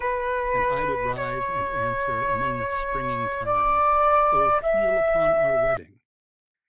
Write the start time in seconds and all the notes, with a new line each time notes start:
0.00 B4
1.16 C#5
3.45 D5
4.62 E5